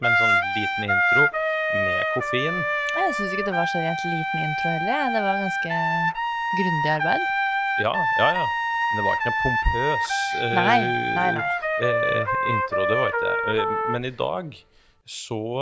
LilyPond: \new Staff \with { instrumentName = "trumpet" } { \time 4/4 \tempo 4 = 137 f''4 g''4 f''4 dis''4~ | dis''4 d''2. | g''1~ | g''4 a''4 ais''2 |
g''2 a''4 ais''4~ | ais''4 a''4 ais''4 g''4~ | g''2 f''8 dis''8 d''4 | c''4 d''4 ais'4 a'4 | }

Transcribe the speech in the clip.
med en sånn liten intro med koffein. Jeg syns ikke det var så rent liten intro heller. Det var ganske grundig arbeid. Ja, ja, ja. Men det var ikke noe pompøs eh, Nei, nei, nei. eh, intro. Det var ikke det. Eh, men i dag så